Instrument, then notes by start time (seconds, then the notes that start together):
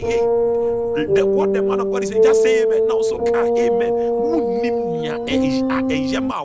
tuba
0.01 A#3
1.06 G3
2.11 A3
3.18 A#3
5.29 C4